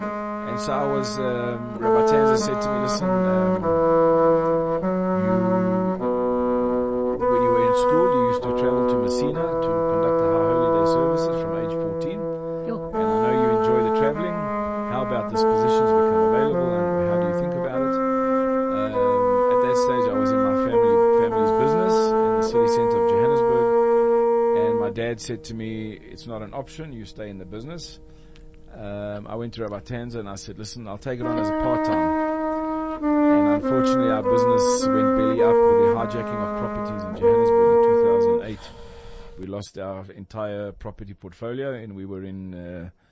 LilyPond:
\new Staff \with { instrumentName = "bassoon" } { \time 4/4 \tempo 4 = 50 gis4. a8 gis8 fis8 e4 | fis4 b,4 b4 b,8. e16~ | e2~ e8. a4 gis16~ | gis8. a4 f4 c'4 b16~ |
b8. c'8 ais8 a4 ais4~ ais16~ | ais8. dis2.~ dis16~ | dis2 dis'4. d'8 | c'8 b8 c'8 ais8 gis4 ais4 | }